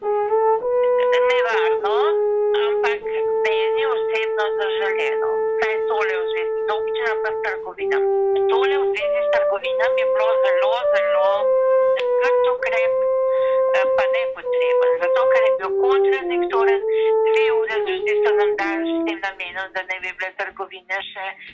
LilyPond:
\new Staff \with { instrumentName = "horn" } { \time 4/4 \tempo 4 = 100 gis'8 a'8 b'4. a'8 gis'4~ | gis'4 a'2.~ | a'1~ | a'4 g'2 d''4 |
c''2 d''4 c''4 | b'4 c''2. | b'4 c''4 g'4 f'8 g'8 | a'4. gis'16 fis'16 gis'4 e'4 | }